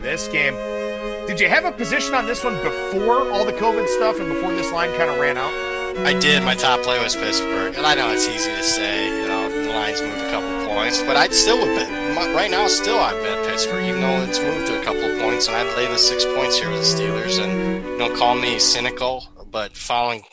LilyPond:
<<
  \new Staff \with { instrumentName = "violin" } { \time 4/4 \tempo 4 = 101 dis''2. e''4 | fis''4 dis''4 b'4 cis''4 | dis''8 e''8 fis''4 e''4 dis''4 | e''4 fis''4 g''4 a''4 |
fis''2 g''4 a''4 | g''4 fis''4 e''4 fis''4 | g''4 fis''4 e''4 d''4 | cis''2 b'2 | }
  \new Staff \with { instrumentName = "violin" } { \time 4/4 c''2. cis''4~ | cis''4 b'2~ b'8 ais'8 | b'4 cis''4 b'8 ais'8 b'4 | ais'4 b'2 a'4~ |
a'4 d''8 cis''8 b'4 a'4 | b'4 a'8 b'8 cis''2 | b'4 a'8 b'8 cis''4 b'4~ | b'4 ais'4 fis'2 | }
  \new Staff \with { instrumentName = "viola" } { \time 4/4 gis'1 | fis'2 gis'8 fis'8 e'4 | fis'1 | e'4 fis'4 e'2 |
d'4 cis'4 d'4 e'4 | d'8 e'8 fis'8 g'8 a'2 | d'8 e'8 fis'4 g'8 fis'4. | g'4 fis'8 e'8 d'2 | }
  \new Staff \with { instrumentName = "cello" } { \time 4/4 gis2. cis'4 | ais4 b4 e'8 dis'8 cis'4 | b4 ais4 fis4 b4 | cis'4 dis'4 e'4 cis'4 |
d'4 ais4 b4 c'4 | b8 cis'8 d'4 a4 fis4 | b8 cis'8 d'4 ais4 b4 | e4 fis4 b2 | }
>>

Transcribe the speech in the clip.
this game. Did you have a position on this one before all the COVID stuff and before this line kind of ran out? I did. My top play was Pittsburgh, and I know it's easy to say. You know, the line's moved a couple points, but I'd still would bet right now. Still, I'd bet Pittsburgh, even though it's moved a couple of points, and I'd lay the six points here with the Steelers. And you know, call me cynical, but following